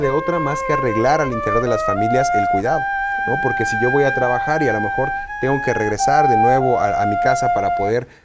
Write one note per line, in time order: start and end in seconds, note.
0.01 1.30 C5
1.30 1.63 D5
1.64 1.95 D#5
1.95 2.61 F5
2.63 5.27 G5
5.27 5.93 G#5
5.97 6.59 G5
6.59 7.91 F5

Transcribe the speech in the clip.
de otra más que arreglar al interior de las familias el cuidado. ¿no? Porque si yo voy a trabajar y a lo mejor tengo que regresar de nuevo a mi casa para poder